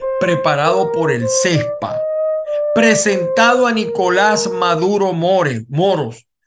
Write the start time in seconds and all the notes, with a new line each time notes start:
0.00 C5
0.62 A#4
1.21 C5
1.52 D5
1.86 D#5
2.46 D5
3.05 C5
3.68 A#4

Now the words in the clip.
preparado por el CESPA, presentado a Nicolás Maduro More, Moros,